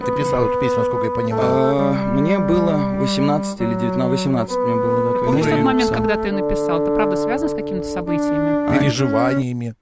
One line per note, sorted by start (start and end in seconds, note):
0.00 1.30 B3
1.30 1.75 A3
1.77 3.56 G3
3.58 4.47 F#3
4.47 5.37 B3
5.39 6.28 A3
6.28 8.04 D3
8.04 8.94 D4
8.96 9.41 C#4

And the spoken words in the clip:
ты писал эту песню, насколько я понимаю. А, Мне было 18 или 19, 18 мне было, да, Ты помнишь тот момент, написал. когда ты ее написал? Это правда связано с какими-то событиями? А, Переживаниями.